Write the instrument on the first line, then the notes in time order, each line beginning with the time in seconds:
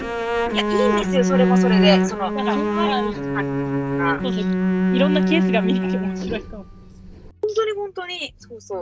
cello
0.00 A#3
0.50 G#3
1.03 F#3
2.09 G#3
3.14 C#3
4.19 F#3